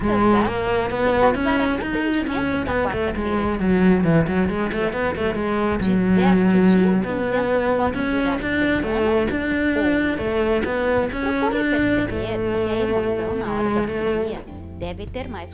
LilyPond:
\new Staff \with { instrumentName = "cello" } { \time 4/4 \tempo 4 = 134 gis4 ais4 b4 cis'4 | dis'4 cis'4 b8 a8 gis4 | fis4 e8 fis8 gis8 a8 b8 a8 | gis4 fis2~ fis8. b16~ |
b4.~ b16 cis'4 d'4 a16~ | a8. d'2 a4 b16~ | b8. cis'4 d'4~ d'16 a4~ | a2 gis4 a4 | }